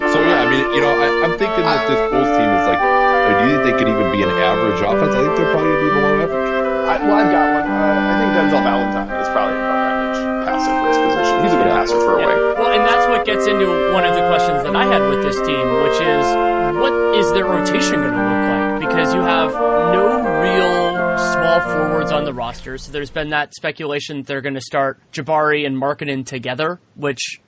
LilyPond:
<<
  \new Staff \with { instrumentName = "flute" } { \time 4/4 \tempo 4 = 86 d''2 e''4 f''4 | g''8 f''8 e''4 d''2~ | d''4 e''4 fis''4 g''4~ | g''4 dis''2 g''4 |
f''4 d''4 f''4 dis''8 d''8 | f''4 d''4 dis''4 f''4 | d''2 ais'4 c''4 | d''4 c''2 d''4 | }
  \new Staff \with { instrumentName = "oboe" } { \time 4/4 a'4 d''4 cis''4 d''4~ | d''4. c''4. b'8 c''8 | d''4 c''8 b'8 a'4 b'4~ | b'4 g'2 c''4~ |
c''4 ais'4 d''4 c''4~ | c''4 b'4 c''2 | ais'4 a'4 g'4 f'8 dis'8 | d'4 g'4 f'2 | }
  \new Staff \with { instrumentName = "clarinet" } { \time 4/4 f'2 a'2 | g'2 a'4 g'4~ | g'2 d'2~ | d'4 c'2 dis'4 |
f'4. g'8 gis'4 g'4 | gis'4 g'2 f'4~ | f'4 d'2 c'4 | ais2 a4 f4 | }
  \new Staff \with { instrumentName = "bassoon" } { \time 4/4 d'4 ais4 a4 d'4 | b4 c'4 f4 g8 a8 | b8 g8 c'4 d'4 g4~ | g4 c'2~ c'8 ais8 |
a4 ais4 b4 c'4 | f4 g4 c'8 ais8 a4 | ais4 fis4 g4 a4 | ais4 dis4 f4 ais,4 | }
>>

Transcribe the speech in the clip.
So oh, yeah, I mean, you know, I, am thinking that this Bulls team is like, uh, do you think they could even be an average offense? I think they're probably going to be below average. I, well, I've got one. Uh, I think Denzel Valentine is probably above average passer for his position. He's a good yeah. passer for a yeah. wing. Well, and that's what gets into one of the questions that I had with this team, which is what is their rotation going to look like? Because you have no real small forwards on the roster. So there's been that speculation that they're going to start Jabari and Markkanen together, which